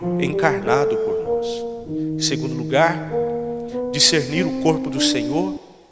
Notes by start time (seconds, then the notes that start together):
0.01 F3
0.31 G3
0.64 A3
1.25 A#3
1.86 D#3
3.10 A#3
3.71 B3
4.34 C4
4.95 D4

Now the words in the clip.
encarnado por nós. Em segundo lugar, discernir o corpo do Senhor